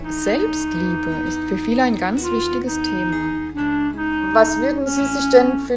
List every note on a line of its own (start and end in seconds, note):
0.02 2.21 D#4
2.21 2.64 F4
2.64 3.52 D#4
3.52 3.94 D4
3.94 4.81 D#4
4.81 5.69 C#4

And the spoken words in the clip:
Selbstliebe ist für viele ein ganz wichtiges Thema. Was würden Sie sich denn für